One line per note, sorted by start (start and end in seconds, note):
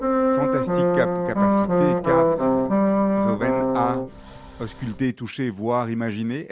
0.00 0.66 C4
0.66 1.33 F3
1.34 1.67 G3
1.67 2.00 F3
2.03 2.37 E3
2.37 2.68 C3
2.68 3.36 G3
3.38 4.05 C3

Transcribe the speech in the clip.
fantastique cap- capacité qu'a Reuven à ausculter, toucher, voir, imaginer?